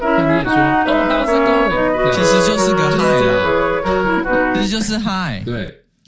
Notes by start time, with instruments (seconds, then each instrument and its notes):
0.00 bassoon C#4, clarinet E4, oboe A#4, flute E5
0.27 oboe G#4
0.44 bassoon D#4, clarinet D#4, oboe F#4, flute F#5
0.85 bassoon G#3, oboe B4, flute E5
1.25 bassoon A#3, clarinet C#4, oboe C#5
1.68 bassoon B3, clarinet D#4, flute D#5
1.92 clarinet F#4, oboe B4
2.15 bassoon E3, clarinet G#4, flute C#5
2.56 bassoon F#3, clarinet F#4, oboe A#4
2.97 bassoon B3, oboe B4, flute D#5
3.19 flute C#5
3.41 bassoon E3, clarinet G#4
3.82 bassoon F#3, clarinet F#4, oboe A#4
4.04 clarinet E4
4.23 bassoon B2, clarinet D#4, oboe F#4, flute B4